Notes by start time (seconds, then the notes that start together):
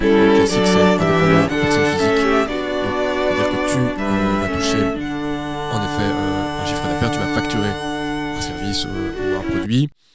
0.00 G3 C#4 E4 A4
0.48 F#3 D4 A4 D5
0.97 E3 G4 E5
1.24 C#4
1.48 D3 D4 A4 F#5
1.97 A3 C#4 E5
2.23 G4
2.47 B3 D4 F#4 D5
3.96 G3 B4 E5
4.46 A3 C#4 A4
4.94 D3 D4 F#5
8.93 E4
9.14 D4 F#4
9.42 C#4 E4